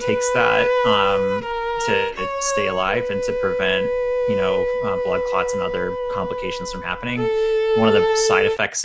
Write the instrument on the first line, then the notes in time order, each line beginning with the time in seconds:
violin
0.00 B4
1.41 A#4
2.16 C#5
2.87 B4
7.16 A4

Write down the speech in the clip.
takes that um, to stay alive and to prevent you know uh, blood clots and other complications from happening. One of the side effects